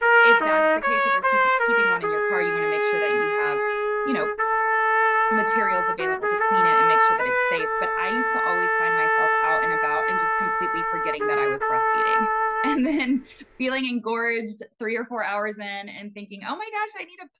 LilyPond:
\new Staff \with { instrumentName = "trumpet" } { \time 4/4 \tempo 4 = 150 ais'4 dis'4 cis''4 c''4 | ais'4 gis'2.~ | gis'2. a'4~ | a'2. fis'8 gis'8 |
a'2 b'4 a'4~ | a'1~ | a'1 | gis'4 a'2. | }